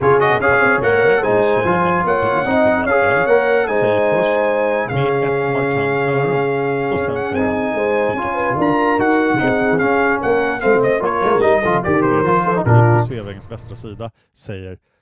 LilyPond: <<
  \new Staff \with { instrumentName = "trumpet" } { \time 4/4 \tempo 4 = 147 cis''8 dis''8 f''4 fis''4 gis''4~ | gis''4 fis''2 f''4 | fis''4 gis''2. | f''1~ |
f''4. fis''8 gis''2~ | gis''4 ais''4 fis''2 | f''4 fis''4 f''8 dis''8 cis''4 | dis''4 d''8 c''4. ais'4 | }
  \new Staff \with { instrumentName = "horn" } { \time 4/4 gis'4 cis''2 c''4~ | c''4 cis''4 dis''4 cis''4~ | cis''4 c''2. | gis'1~ |
gis'2. c''4 | cis''8 b'8 ais'2 gis'4~ | gis'4 ais'4 c''4 ais'4~ | ais'8 a'8 ais'4. a'8 f'4 | }
  \new Staff \with { instrumentName = "trombone" } { \time 4/4 f'8 fis'8 gis'4 ais'4 dis'4 | f'2 dis'4 gis'4 | ais'4 dis'2. | cis'1~ |
cis'2 dis'2 | f'2 fis'4 dis'4 | cis'2 c'4 f'4 | dis'8 f'8 g'4 f'8. dis'16 d'4 | }
  \new Staff \with { instrumentName = "tuba" } { \time 4/4 cis4 cis'8 c'8 ais4 gis4 | f4 ais4 c'4 cis'4 | ais4 gis2. | cis1~ |
cis4 cis'4 c'4 gis4 | cis'4 d'4 dis'4 c'4 | cis'4 ais4 a4 ais8 gis8 | g8 f8 dis4 f4 ais,4 | }
>>